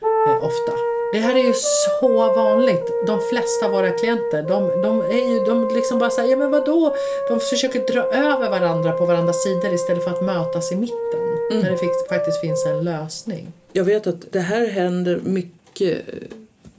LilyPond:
\new Staff \with { instrumentName = "horn" } { \time 4/4 \tempo 4 = 149 a'4 ais'2 c''4 | d''4 c''2 ais'4~ | ais'2. c''4~ | c''1~ |
c''4 cis''2 c''4~ | c''1~ | c''2. ais'4~ | ais'4 c''4 d''4 c''4 | }